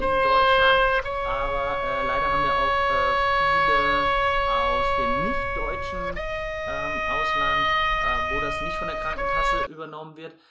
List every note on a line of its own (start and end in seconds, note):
0.00 1.02 C5
1.04 6.12 C#5
6.15 9.17 D#5
9.17 9.67 C#5